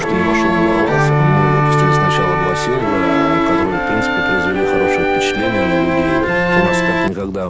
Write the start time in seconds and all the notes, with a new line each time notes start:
0.00 E4 A4 C#5
0.06 A3
0.87 D3 G4 D5
1.09 F#4
2.80 C#4 E4 E5
3.66 C4 D4 F5
4.51 B3 G4 G5
5.36 C4 E4 C5
6.23 F3 F4 A5
6.68 E4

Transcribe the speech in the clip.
что не вошел, он ворвался. Мы выпустили сначала два сингла, которые, в принципе, произвели хорошее впечатление на людей. У нас как никогда